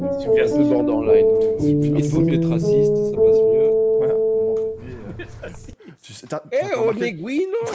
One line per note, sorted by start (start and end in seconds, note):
0.00 0.25 C#4
0.25 0.50 A3
0.50 1.03 D4
1.05 1.58 A3
1.58 2.11 D3
2.14 2.61 E3
2.61 3.14 G#3
3.16 4.73 A3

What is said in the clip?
Un peu borderline. Hein. Limite, vaut mieux être raciste, ça passe mieux. Voilà, à un moment donné. euh, tu sais, t'as- Eh, on est Guino